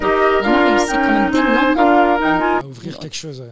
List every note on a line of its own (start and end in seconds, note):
0.00 0.42 D#4
0.00 0.44 G4
0.00 1.31 A#4
0.00 0.42 D#5
0.42 0.88 D4
0.42 0.86 F4
0.42 0.86 F5
0.86 1.31 C#4
0.86 1.74 D#4
0.86 1.30 G5
1.31 1.75 C4
1.31 1.76 C5
1.31 1.75 G#5
1.74 2.19 D4
1.74 2.18 F4
1.74 2.61 A#4
1.74 2.19 F5
2.19 2.39 D#4
2.19 2.61 D#4
2.19 2.39 G5
2.39 2.61 F4
2.39 2.61 G#5